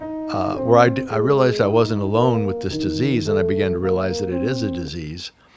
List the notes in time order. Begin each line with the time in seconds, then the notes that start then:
0.00 D#4
0.56 C4
1.09 G#3
1.62 D#4
2.14 A#3
2.70 D#3
3.25 A3
3.82 A#3
4.31 C4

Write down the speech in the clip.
uh, where I I realized I wasn't alone with this disease, and I began to realize that it is a disease.